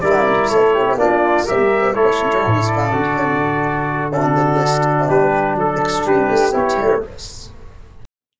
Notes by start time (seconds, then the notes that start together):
0.00 G3 E4 A#4 D5
0.49 A3 A4 C#5
0.73 G4
0.95 A#3 D4 F4 D5
1.44 G3 G4 A#4 E5
1.94 A3 E4 A4 C#5
2.46 A2
2.67 D5
2.91 D3 F#4
4.12 D4 F#4 A4
5.08 G3 G4 B4
5.55 F#3 A4
6.05 G3 G4 B4
6.29 A3
6.52 B3 E4 C#5
6.81 A3